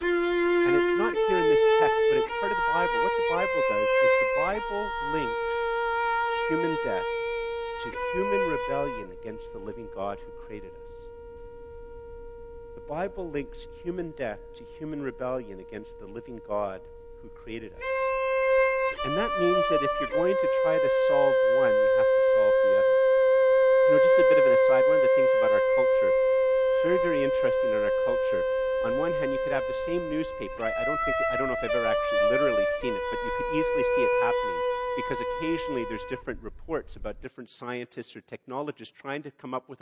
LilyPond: \new Staff \with { instrumentName = "violin" } { \time 4/4 \tempo 4 = 53 f'4 a'4 ais'4 c''4 | ais'2. b'4 | ais'1~ | ais'2.~ ais'8. c''16~ |
c''8. d''4 c''2~ c''16~ | c''1~ | c''2. e''4 | d''4 b'2. | }